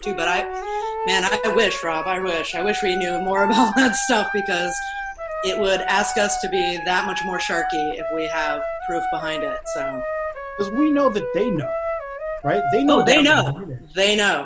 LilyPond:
\new Staff \with { instrumentName = "flute" } { \time 4/4 \tempo 4 = 145 fis'4. gis'8 a'4 b'4 | cis''2 fis''2 | a''4 g''2.~ | g''8 e''16 dis''8 e''8 fis''2 g''16~ |
g''16 gis''2 fis''4 e''8.~ | e''4~ e''16 fis''4 dis''4 e''8. | dis''4 cis''2 b'4 | e''4 cis''8 dis''8 f''4 fis''4 | }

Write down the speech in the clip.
too. But I, man, I wish, Rob, I wish, I wish we knew more about that stuff because it would ask us to be that much more sharky if we have proof behind it. So, because we know that they know, right? They know. Oh, they know. They know.